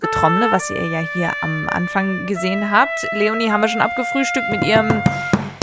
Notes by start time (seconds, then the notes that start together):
0.02 A4
0.59 D5
2.35 E5
3.49 F5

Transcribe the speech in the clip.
Getrommle, was ihr ja hier am Anfang gesehen habt. Leonie haben wir schon abgefrühstückt mit ihrem,